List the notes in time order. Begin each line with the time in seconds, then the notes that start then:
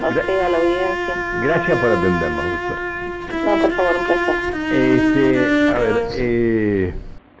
0.00 F4
3.30 E4
3.70 F4
4.52 D#4
5.34 D4
5.76 A#3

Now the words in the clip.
A usted, a la audiencia. Gracias por atendernos, doctora. No, por favor, un placer. Este, a ver, eh,